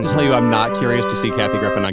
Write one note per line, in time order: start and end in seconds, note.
0.00 0.64 B3
0.00 0.62 D4
0.00 0.34 G4
0.00 1.26 D5
0.34 0.65 A4
0.66 1.27 G3
0.66 1.86 G4
0.66 1.27 B4
1.27 1.86 C4
1.27 1.86 C5
1.27 1.86 D#5